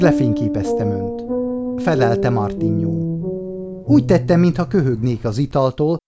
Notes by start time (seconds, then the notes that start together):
0.00 D4
0.64 A#3
1.27 B3
1.93 G3
2.57 E3
3.21 F#3
3.87 B2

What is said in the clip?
lefényképeztem önt. Felelte Martinho. Úgy tettem, mintha köhögnék az italtól,